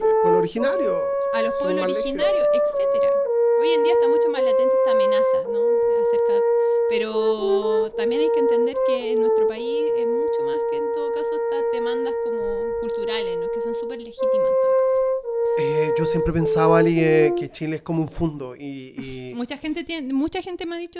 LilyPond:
\new Staff \with { instrumentName = "horn" } { \time 4/4 \tempo 4 = 110 a'4 cis''2. | d''4 cis''4 ais'2 | c''2 ais'2~ | ais'4 a'8 g'8 a'8 ais'4. |
c''8 a'4 ais'2~ ais'8~ | ais'1~ | ais'2 c''2 | ais'2 a'4 f'4 | }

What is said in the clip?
Eh, pueblo originario. A los pueblos originarios, etcétera. Hoy en día está mucho más latente esta amenaza, ¿no? Acerca, pero también hay que entender que en nuestro país es mucho más que en todo caso estas demandas como culturales, ¿no? Que son súper legítimas en todo caso. Eh, yo siempre pensaba, Ali, que Chile es como un fondo y, Mucha, gente tiene, mucha gente me ha dicho